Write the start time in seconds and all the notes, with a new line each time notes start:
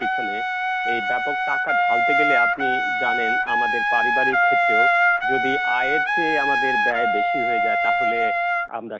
0.00 F#5
1.68 F5
2.59 F#5
3.46 G#5
4.32 F5
5.20 F#5
6.06 G#5
6.94 F5